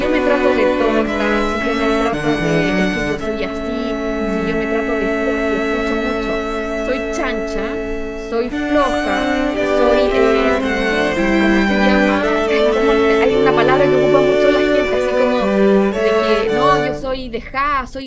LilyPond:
<<
  \new Staff \with { instrumentName = "violin" } { \time 4/4 \tempo 4 = 113 b'2 e''2 | fis''2 e''2~ | e''1~ | e''1 |
fis''2 d''4 e''4 | fis''4 g''2 e''8 d''8 | e''4 d''2.~ | d''2 e''4 fis''4 | }
  \new Staff \with { instrumentName = "violin" } { \time 4/4 fis'2 b'4 a'4~ | a'1~ | a'1~ | a'1~ |
a'2 g'2 | c''2 b'4 a'4~ | a'1 | b'2 cis''4 d''4 | }
  \new Staff \with { instrumentName = "viola" } { \time 4/4 d'2. cis'4 | d'2 cis'2~ | cis'1~ | cis'1 |
d'2. c'4~ | c'8 d'8 e'4 d'4. cis'16 b16 | cis'4 fis'2.~ | fis'4 g'4 a'2 | }
  \new Staff \with { instrumentName = "cello" } { \time 4/4 b4. a8 gis4 a4 | d8 e8 fis8 d8 a2~ | a1~ | a1 |
d'4 c'4 b4 c'8 b8 | a4 g2 a4~ | a4 d2 d'4 | b4 g4 a4 d4 | }
>>